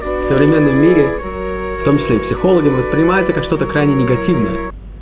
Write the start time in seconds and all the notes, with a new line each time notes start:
0.00 B3 D4 F#4 D5
0.60 E4 G#4
1.18 F#3 F#4 A#4 C#5
1.79 E3
2.36 D3 B4 D5
2.97 E3
3.54 F#3 A#4 C#5
4.15 E4